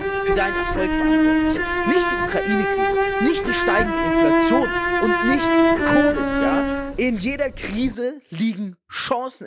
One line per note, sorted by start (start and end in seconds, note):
0.00 0.36 G4
0.36 0.74 F4
0.78 1.55 D#4
1.56 2.29 F4
2.29 3.44 G4
3.47 3.85 F4
3.85 4.62 E4
4.62 5.37 F4
5.37 5.75 E4
5.79 6.14 D4
6.14 6.91 C#4